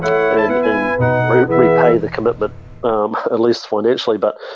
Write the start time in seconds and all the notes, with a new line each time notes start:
0.00 A3 E4 C#5 F#5
0.37 A5
0.47 B3 B4 F#5
0.62 G#5
0.98 B2 D#4 F#5
1.24 A4
1.45 E3 B3 G#4 E5